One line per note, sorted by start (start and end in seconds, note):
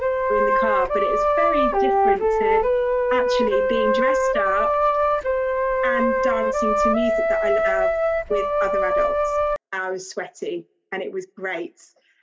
0.00 0.87 C5
0.88 1.73 D5
1.73 2.16 G4
2.19 2.62 A4
2.62 3.49 B4
3.50 4.34 C5
4.34 5.21 D5
5.23 6.53 C5
6.53 6.93 D5
6.93 8.24 E5
8.29 9.56 D5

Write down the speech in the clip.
or in the car, but it was very different to actually being dressed up and dancing to music that I love with other adults. I was sweaty and it was great.